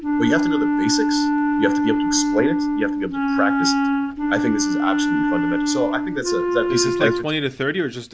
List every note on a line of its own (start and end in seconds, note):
0.00 3.09 D4
3.09 4.12 C#4
4.17 6.22 D4
6.22 7.24 F4